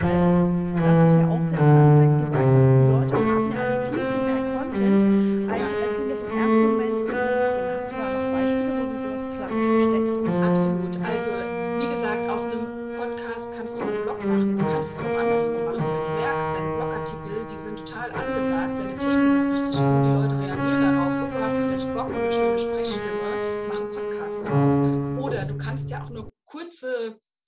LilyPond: \new Staff \with { instrumentName = "double bass" } { \time 4/4 \tempo 4 = 76 f4 e4 d4 c4 | a8 b8 c'4 g4 gis4 | a4 b4 c'2 | a4 f4 ais2~ |
ais4. gis8 g8 dis8 ais4 | dis2. c'4 | cis'4 cis4 cis'4 c'4 | ais4 gis2 cis4 | }